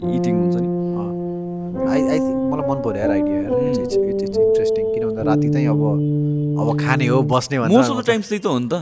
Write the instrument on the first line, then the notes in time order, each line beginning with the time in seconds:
tuba
0.01 F3
1.74 C4
2.57 C#4
3.01 D4
3.48 B3
3.90 G3
4.32 A3
5.20 D3